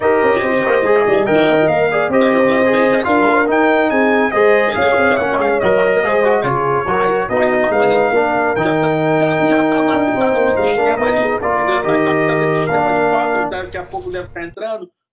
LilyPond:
<<
  \new Staff \with { instrumentName = "trumpet" } { \time 4/4 \tempo 4 = 142 dis''2. g''4 | f''4 dis''2~ dis''16 f''8.~ | f''16 g''4 gis''4 dis''4 f''8.~ | f''16 fis''8 f''8 dis''2 cis''8.~ |
cis''4~ cis''16 dis''4 f''4.~ f''16~ | f''16 g''2.~ g''8.~ | g''4 f''4 dis''4 d''4 | dis''2 f''2 | }
  \new Staff \with { instrumentName = "horn" } { \time 4/4 ais'4 c''4. d''8 dis''4~ | dis''8 d''8 c''2~ c''16 ais'8.~ | ais'4~ ais'16 gis'4 c''4 cis''8.~ | cis''2~ cis''16 c''4 gis'8.~ |
gis'16 ais'4 fis'4 b'4 ais'8.~ | ais'1 | c''4. ais'4 gis'8 ais'4~ | ais'1 | }
  \new Staff \with { instrumentName = "trombone" } { \time 4/4 g'2 gis'4 ais'4~ | ais'8 gis'8 g'4~ g'16 gis'4 f'8.~ | f'16 dis'2 gis'4.~ gis'16~ | gis'16 cis'4 ais'4 gis'8 fis'8 f'8.~ |
f'16 fis'4 dis'2 d'8.~ | d'16 dis'2.~ dis'8.~ | dis'4. d'8 dis'4 f'4 | g'2 d'2 | }
  \new Staff \with { instrumentName = "tuba" } { \time 4/4 dis'8 cis'8 c'8 ais8 gis8 g8 dis4 | ais4 c'2~ c'16 d'8.~ | d'16 dis'4 c'4 gis4 cis'8 c'16~ | c'16 ais8 gis8 fis4 gis4 cis8.~ |
cis16 fis4 b4 gis4 ais8.~ | ais16 dis2 dis'4~ dis'16 d'8 | c'8 ais8 gis8 ais8 b4 ais4 | dis2 ais2 | }
>>